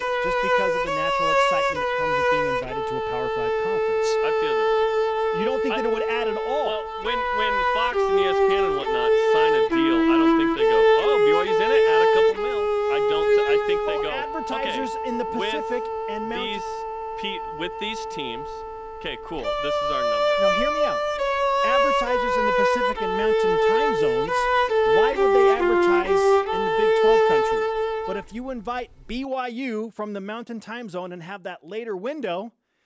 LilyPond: \new Staff \with { instrumentName = "violin" } { \time 4/4 \tempo 4 = 68 b'4 cis''4 b'4 a'4~ | a'1 | b'4 g'4 a'4 e'4 | a'8 gis'8 a'4 gis'2 |
a'1~ | a'2 d''2 | cis''4 b'4 a'4. b'8 | a'8 g'8 f'8 g'8 a'2 | }